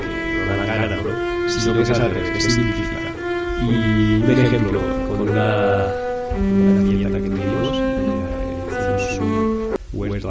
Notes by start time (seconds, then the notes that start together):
0.00 E4
1.07 F4
2.10 E4
3.16 F4
3.70 E4
4.20 D4
4.74 C4
5.29 B3
6.33 G3
7.38 C4
8.70 B3
9.19 A3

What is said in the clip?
que no dan ganas, ¿no? Sino que es al revés, es simplificar. Y un ejemplo, con una, una clienta que tuvimos, eh, hicimos su huerto